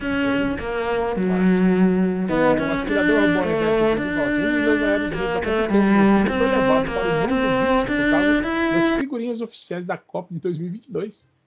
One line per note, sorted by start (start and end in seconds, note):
0.00 0.57 C#4
0.59 1.16 A#3
1.16 2.29 F#3
2.29 2.57 B3
2.58 2.86 C#4
2.88 3.43 D4
3.43 3.97 A3
3.97 5.11 D4
5.13 5.42 A#3
5.44 5.69 A3
5.69 6.26 G3
6.28 6.85 C4
6.86 7.29 A#3
7.29 7.86 C4
7.87 8.43 D4
8.43 9.00 E4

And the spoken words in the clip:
Eles. Justo. Clássico. O aspirador robô reverso depressivo fala assim: um dos meus maiores medos aconteceu. Meu filho foi levado para o mundo do vício por causa das figurinhas oficiais da Copa de 2022.